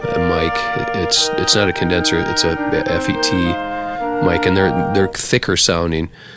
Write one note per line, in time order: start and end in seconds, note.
0.00 1.13 A#3
0.00 1.70 A#4
0.00 1.13 D5
0.00 1.14 F5
1.13 1.73 D#3
1.13 1.70 D#5
1.13 3.40 G5
1.71 2.55 D#4
1.71 3.99 D#4
1.71 2.85 A#4
2.55 2.83 D4
2.86 3.13 C4
2.86 3.99 C5
3.13 3.40 A#3
3.40 3.97 G#3
3.40 4.53 F5
3.98 4.54 A#3
3.98 4.55 D4
3.98 5.14 A#4
4.53 5.14 D#3
4.53 5.12 A#3
4.53 5.09 G5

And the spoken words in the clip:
mic. It's it's not a condenser; it's a FET mic, and they're they're thicker sounding.